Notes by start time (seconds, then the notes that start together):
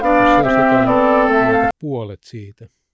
0.00 B3 D4 D5 F5
0.42 C4 G4 E5
0.85 B3 A4 D5
1.27 A3 E5
1.52 F5